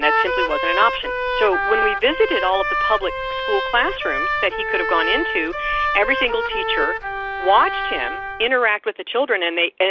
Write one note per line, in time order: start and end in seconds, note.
0.00 0.25 A4
0.25 0.49 B4
0.49 0.99 C5
1.02 1.50 B4
1.50 2.00 G4
2.02 2.52 C5
2.52 3.01 D5
3.01 3.99 C5
3.99 4.49 D5
4.50 5.50 A4
5.51 6.00 D5
6.00 6.25 C5
6.27 6.50 A#4
6.50 7.00 A4
7.01 8.48 G4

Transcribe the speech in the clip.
That simply wasn't an option. So when we visited all of the public school classrooms that he could have gone into, every single teacher watched him interact with the children and they